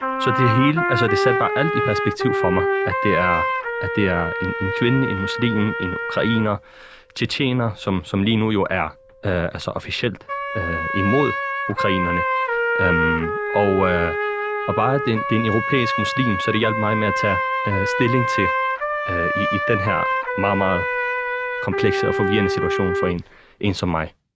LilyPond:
\new Staff \with { instrumentName = "trumpet" } { \time 4/4 \tempo 4 = 83 c'4 f'8 g'8 gis'4 g'4 | c''4 ais'2.~ | ais'4 c''2.~ | c''2~ c''16 cis''4.~ cis''16~ |
cis''16 c''4 ais'4 gis'4.~ gis'16~ | gis'4 cis''2 c''4~ | c''8 b'8 c''4 d''4. c''8 | b'2 g'2 | }